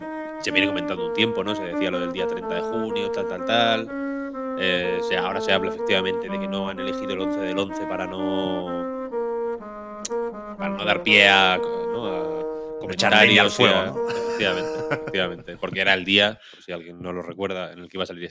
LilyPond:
\new Staff \with { instrumentName = "bassoon" } { \time 4/4 \tempo 4 = 125 dis'4 d'4 ais4 dis'8 d'8 | c'8 ais8 a4 ais4 c'4 | cis'4 c'4 ais4 a4 | ais4 g4 c'4 d'4 |
dis'4 d'4 c'4 ais4 | gis4 ais8 gis8 g8 f8 dis4 | ais4 dis2 g4 | gis4 ais4 dis2 | }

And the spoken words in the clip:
se viene comentando un tiempo, ¿no? Se decía lo del día 30 de junio, tal, tal, tal. Eh, ahora se habla efectivamente de que no han elegido el 11 del 11 para no para no dar pie a, ¿no? a comentarios. fuego, Efectivamente, efectivamente. Porque era el día, si alguien no lo recuerda, en el que iba a salir